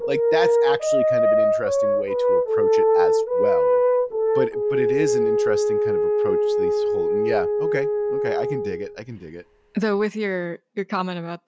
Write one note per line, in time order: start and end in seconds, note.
0.00 0.80 A#4
0.80 1.62 D#5
1.63 2.04 C#5
2.06 2.45 B4
2.45 3.27 A4
3.27 4.09 B4
4.11 4.51 A4
4.51 9.03 G#4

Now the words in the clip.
like that's actually kind of an interesting way to approach it as well but but it is an interesting kind of approach to these whole mm, yeah okay okay i can dig it i can dig it though with your your comment about